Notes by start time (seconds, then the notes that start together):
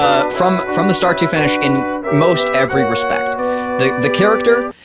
0.00 B3 D4 F#4 B4
0.33 C#4 E4
0.67 D4 F#4
1.01 C#4 E4
1.34 D4 F#4 B4
2.02 C#4 G4 A#4 E5
2.31 B3 B4
2.68 A#3 F#4 C#5 F#5
3.36 B3 B4 D5
4.04 G4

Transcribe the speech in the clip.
uh, from from the start to finish, in most every respect. The the character,